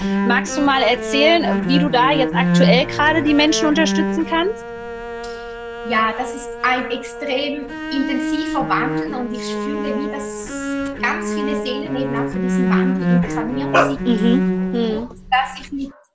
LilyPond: \new Staff \with { instrumentName = "cello" } { \time 4/4 \tempo 4 = 129 g4 c'8 ais8 a4 g8 f8 | dis4 f4 ais,4 ais8 a8 | g4 ais2.~ | ais1~ |
ais8 dis'2 dis4 gis8~ | gis2~ gis8 cis'4 gis8~ | gis4. cis4 fis4. | f8 dis8 cis4 fis2 | }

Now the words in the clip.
Magst du mal erzählen, wie du da jetzt aktuell gerade die Menschen unterstützen kannst? Ja, das ist ein extrem intensiver Wandel und ich fühle, wie das ganz viele Seelen eben auch für diesen Wandel inkarniert sind. Mhm. Mhm. Und dass ich mit